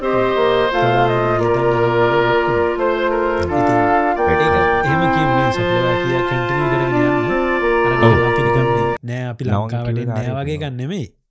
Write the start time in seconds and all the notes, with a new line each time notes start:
0.00 C4 G4 C5 D#5
0.35 A#3
0.70 A3 F4 F5
1.07 D#5
1.38 A#3 A#4 D5
2.76 A3 C5
3.10 A#4
3.47 D4 A4 F5
4.15 A#3 D5 G5
4.83 C4 E4 C5
5.52 F3 F4 A5
6.22 F4
6.58 E4
6.90 D4 D5
7.28 C4
7.60 A#3 A#5
7.94 A3
8.13 A#3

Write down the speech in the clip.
ප්‍රවාහන වියදන් අනම් මනං ඔක්කොම ඉතින් ඒක එහෙම කියමුණේ ශකිලවා කිය කැන්ටිනිය කරගෙන යන්න. අර අපි නිකම් නෑ අපි ලංකාවට නෑ වගේ ගන්නෙමයි